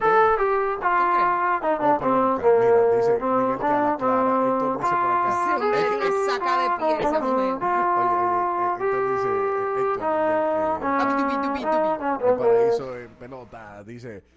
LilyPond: \new Staff \with { instrumentName = "trombone" } { \time 4/4 \tempo 4 = 150 a'4 g'4 f'2 | dis'8 d'8 c'4 ais2 | c'4 d'4 c'2 | f'2 gis'4 g'4 |
f'4 dis'8 d'16 dis'16 c'4 f'4~ | f'2 g'2~ | g'4 dis'2 cis'4~ | cis'4 dis'4 cis'8 b8 ais4 | }